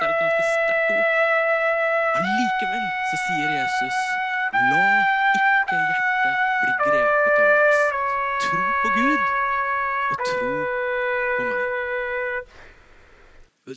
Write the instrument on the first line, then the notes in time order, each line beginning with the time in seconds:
trumpet
0.00 E5
2.23 F#5
4.52 G5
5.67 F#5
6.79 D5
7.91 C#5
10.19 B4